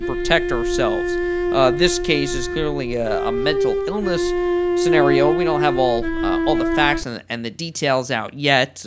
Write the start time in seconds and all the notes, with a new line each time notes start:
0.00 F4
3.03 G4
4.01 F4
6.01 E4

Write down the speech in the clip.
protect ourselves. Uh, this case is clearly a, a, mental illness scenario. We don't have all uh, all the facts and, and the details out yet.